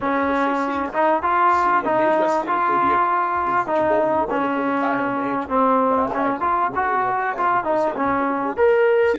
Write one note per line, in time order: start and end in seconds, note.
0.01 0.92 C#4
0.93 1.22 D#4
1.22 1.83 F4
1.85 2.46 D#4
2.47 3.67 F4
3.67 4.28 D#4
4.30 5.48 C#4
5.48 6.09 C4
6.13 6.40 C#4
6.40 6.70 F4
6.75 7.36 F#4
7.36 7.64 F4
7.64 7.94 D#4
7.95 8.57 C#4
8.57 9.16 A#4